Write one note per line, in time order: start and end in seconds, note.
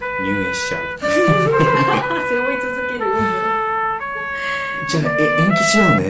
0.00 1.00 B4
1.01 1.51 D5
1.52 2.01 C5
2.01 2.99 B4
2.99 3.99 A4
3.99 4.99 C#5
5.04 5.50 D5
5.50 5.99 E5